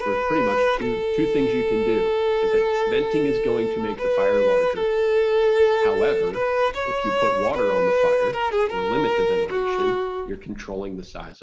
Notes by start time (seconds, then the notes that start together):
0.00 B4
0.80 A4
3.98 B4
4.75 A4
6.33 B4
6.74 C#5
7.54 B4
8.33 A#4
8.51 G#4
8.69 A#4
9.50 F#4